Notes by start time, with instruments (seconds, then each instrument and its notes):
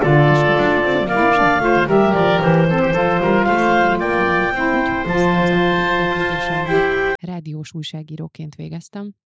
0.00 double bass D3, saxophone F4, oboe A4, clarinet D5
0.57 double bass D4
0.82 double bass C4
1.05 double bass A#3, saxophone E4, oboe D5, clarinet F5
1.35 saxophone D4
1.59 double bass A3, saxophone F4, oboe C5
1.86 double bass G3, saxophone G4, oboe A#4, clarinet E5
2.13 double bass F3, clarinet D5
2.41 double bass E3, clarinet C5
2.67 saxophone C4, oboe A4
2.81 oboe G4
2.93 double bass F3, saxophone F4, oboe A4
3.21 double bass G3, oboe A#4
3.43 double bass A3, oboe C5, clarinet F5
3.99 double bass A#3, oboe D5, clarinet G5
4.51 double bass C4, saxophone E4, oboe C5
5.05 double bass F3, saxophone F4, clarinet A5
6.11 double bass F4
6.65 double bass E4, saxophone G4, clarinet G5